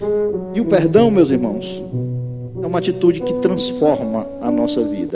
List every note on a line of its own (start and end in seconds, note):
0.01 0.32 G#3
0.32 0.63 F#3
0.63 0.95 E3
0.96 1.28 C#3
1.28 1.91 F#3
1.91 2.55 B2
2.55 3.19 F#3
3.19 3.83 B3
3.83 4.44 C#4
4.44 5.07 D4